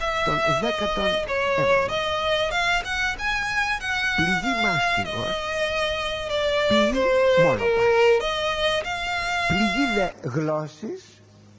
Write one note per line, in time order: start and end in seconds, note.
0.00 0.62 E5
0.62 1.25 D#5
1.27 1.88 C#5
1.88 2.51 D#5
2.51 2.82 F5
2.84 3.16 F#5
3.18 3.80 G#5
3.80 4.42 F#5
4.42 5.04 F5
5.04 6.29 D#5
6.29 6.92 D5
6.93 7.56 C5
7.58 8.20 A#4
8.20 8.83 D#5
8.84 10.10 F5